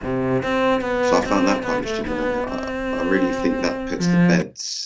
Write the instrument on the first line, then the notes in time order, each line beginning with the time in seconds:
cello
0.03 C3
0.43 C4
0.81 B3
1.25 C4
1.62 B3
1.83 A3
2.07 B3
2.48 C4
3.98 F3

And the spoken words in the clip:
so I found that quite interesting. Uh, I, I, really think that puts to bed